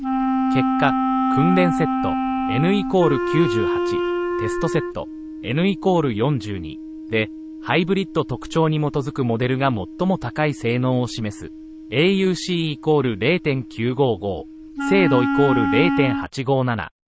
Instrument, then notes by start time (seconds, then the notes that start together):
clarinet
0.00 C4
2.97 F4
4.93 D#4
14.76 C#4